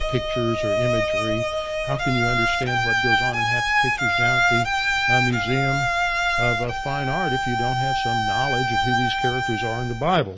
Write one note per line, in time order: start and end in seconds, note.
0.00 1.98 D#5
1.98 2.65 F5
2.66 3.33 G5
3.33 3.98 G#5
3.98 4.65 F5
4.65 5.31 G5
5.32 6.65 F5
6.68 10.18 G5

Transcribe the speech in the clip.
pictures or imagery. How can you understand what goes on in half the pictures down at the uh, Museum of uh, Fine Art if you don't have some knowledge of who these characters are in the Bible?